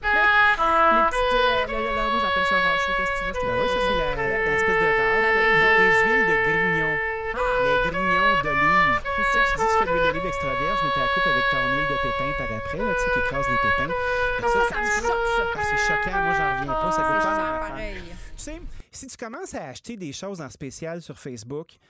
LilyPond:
\new Staff \with { instrumentName = "oboe" } { \time 4/4 \tempo 4 = 108 gis'4 e'4 b'4 cis''4~ | cis''2 b'4. a'8~ | a'1~ | a'4~ a'16 b'4 cis''4 d''8.~ |
d''16 cis''4 a'8 b'8 cis''4.~ cis''16~ | cis''2. b'4 | cis''4 b'4 ais'8 gis'8 ais'4 | gis'4 g'4 dis'2 | }